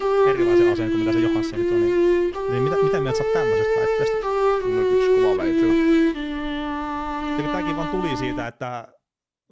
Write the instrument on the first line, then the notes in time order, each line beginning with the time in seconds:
viola
0.00 G4
0.36 F4
0.75 E4
1.55 F4
2.34 G4
3.08 A4
4.22 G4
4.60 F#4
5.41 E4
6.14 D4